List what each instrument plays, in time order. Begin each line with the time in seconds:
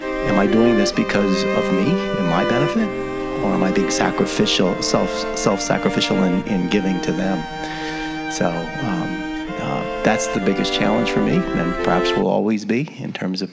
0.00 cello C4, viola D#4, violin G4 C5
0.44 viola F4, violin D5
0.92 cello G3, viola G4, violin C5 D#5
1.83 violin B4 D5
2.33 viola F4
2.76 cello C3, viola D#4, violin G4 C5
3.69 cello C4
4.16 cello A#3
4.58 cello A3, violin C5 F5
5.52 cello A#3, viola D4, violin A#4
6.44 cello D#3, viola D#4, violin G5
8.53 cello D#4
9.45 cello A3, violin C5 F5
10.37 cello B3, viola D4, violin G4
11.29 cello C4, viola E4, violin E5
11.76 viola F4, violin A4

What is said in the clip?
am I doing this because of me and my benefit, or am I being sacrificial, self self-sacrificial in, in giving to them? So um, uh, that's the biggest challenge for me, and perhaps will always be in terms of